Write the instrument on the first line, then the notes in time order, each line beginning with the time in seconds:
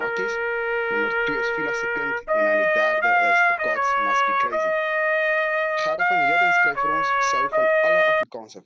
trumpet
0.00 A#4
2.27 D#5
3.01 F5
3.58 D#5
3.75 C#5
4.51 D#5
5.98 F5
6.75 C#5
7.51 D#5